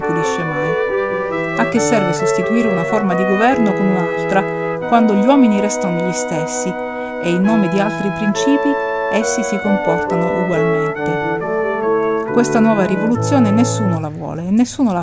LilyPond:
<<
  \new Staff \with { instrumentName = "trumpet" } { \time 4/4 \tempo 4 = 137 d''2. e''4 | fis''4 e''2 dis''4 | e''2. fis''4~ | fis''1~ |
fis''4 gis''2 a''4~ | a''4 fis''2 e''4~ | e''4 fis''4 d''4 cis''4 | b'2 a'2 | }
  \new Staff \with { instrumentName = "horn" } { \time 4/4 a'4 b'2~ b'8 cis''8 | d''4 cis''2 b'4~ | b'1~ | b'1~ |
b'2. cis''4~ | cis''2 d''4 b'4 | a'2. e'4 | fis'4 e'8 d'8 cis'2 | }
  \new Staff \with { instrumentName = "trombone" } { \time 4/4 fis'2 g'2 | a'4. g'4 fis'4. | gis'2. dis'4~ | dis'1~ |
dis'4 e'2.~ | e'2 d'2 | cis'4 d'4 a2~ | a4 gis4 e2 | }
  \new Staff \with { instrumentName = "tuba" } { \time 4/4 d'8 c'8 b8 a8 g8 fis8 e4 | d4 a4 ais4 b4 | e2. b4~ | b1~ |
b4 e2 a4~ | a4 ais4 b8 a8 g4 | a4 d8 e8 fis8 g8 a4 | d4 e4 a,2 | }
>>